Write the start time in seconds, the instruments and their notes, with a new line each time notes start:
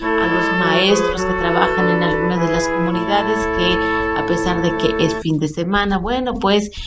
0.00 bassoon A3, clarinet E4, oboe A4, flute C#5
0.28 bassoon G#3
0.57 bassoon F#3, clarinet F#4
0.85 bassoon F3, clarinet G#4, oboe B4
1.14 bassoon F#3, clarinet F#4, oboe A4
1.49 bassoon E3
1.75 bassoon D3, flute B4
2.33 bassoon E3, clarinet E4, oboe G#4
2.88 bassoon A2, oboe A4, flute C#5
4.65 bassoon A3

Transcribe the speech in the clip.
a los maestros que trabajan en algunas de las comunidades que a pesar de que es fin de semana, bueno, pues